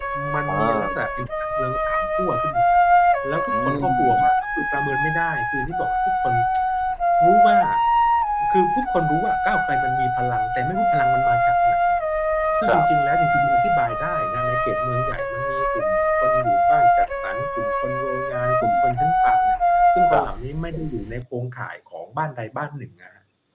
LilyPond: \new Staff \with { instrumentName = "flute" } { \time 4/4 \tempo 4 = 95 cis''2 dis''2 | f''4 cis''4 fis''4 gis''4~ | gis''4 fis''2 f''4 | ais''4 gis''4 fis''2~ |
fis''4 f''2 dis''4 | f''2 dis''2 | cis''4 dis''4 f''4 cis''4~ | cis''4 dis''8 f''8 fis''4 f''4 | }